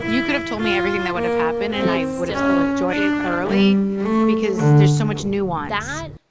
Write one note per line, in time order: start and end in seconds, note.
0.00 0.57 E4
0.58 1.15 F4
1.15 1.72 A#3
1.72 2.29 C4
2.33 2.88 C#4
2.88 3.45 D4
3.46 4.04 G3
4.04 4.60 A3
4.60 5.17 D3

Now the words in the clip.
You could have told me everything that would have happened, and, And I would have still enjoyed incredible. it thoroughly because there's so much nuance. That